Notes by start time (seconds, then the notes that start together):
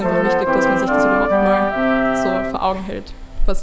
0.00 F3 A3 A4 C5
0.22 B3
0.43 E3 C4 G4
0.86 D3 F4 D5
1.28 G3 B3 G4
1.70 C3 C4 E5